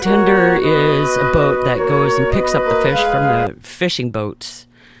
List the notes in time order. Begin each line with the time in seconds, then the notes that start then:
0.00 A#3 F#4 C#5 F#5
0.61 B3 B4 D#5
1.76 A#3 C#5
2.31 B3 B4 D#5
2.64 A#3
2.91 G#3 G#4 F5